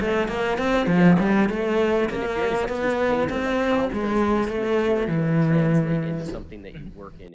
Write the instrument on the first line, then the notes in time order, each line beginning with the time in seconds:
cello
0.00 A3
0.28 A#3
0.58 C4
0.86 F3
1.19 G3
1.49 A3
2.09 A#3
2.68 B3
3.29 C4
3.92 G#3
4.47 A3
5.07 E3